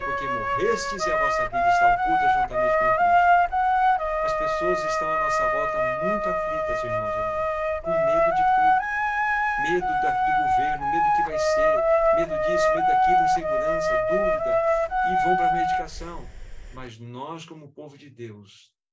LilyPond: \new Staff \with { instrumentName = "flute" } { \time 4/4 \tempo 4 = 121 cis''2 dis''4 f''4 | fis''4 dis''4 f''4 fis''4 | dis''1~ | dis''2.~ dis''8. e''16~ |
e''8. fis''4 gis''2 fis''16~ | fis''4.~ fis''16 gis''4 dis''4 e''16~ | e''8. dis''4 fis''4~ fis''16 dis''4~ | dis''4 e''4 fis''2 | }